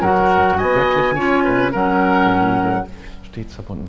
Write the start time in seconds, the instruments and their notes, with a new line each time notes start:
0.00 bassoon F#3, clarinet F#4, oboe A#4, flute F#5
0.57 bassoon B3, oboe D#5, flute G#5
1.15 bassoon C#4, clarinet F4, oboe C#5
1.44 oboe B4
1.71 bassoon F#3, clarinet C#4, oboe A#4, flute F#5